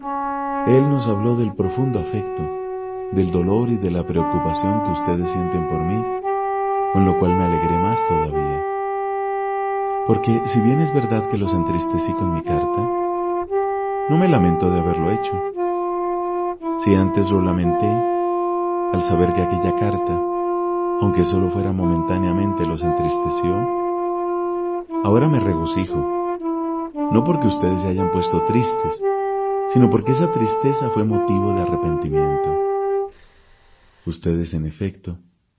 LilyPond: \new Staff \with { instrumentName = "saxophone" } { \time 4/4 \tempo 4 = 58 cis'4. fis'2~ fis'8 | d'4 fis'4 g'4 a'4 | g'2. e'4 | f'4 g'2 f'4 |
e'4 f'2.~ | f'4 e'4 f'2 | e'4 f'8 e'8 d'4 a'4 | g'4 a'4 f'4 g'4 | }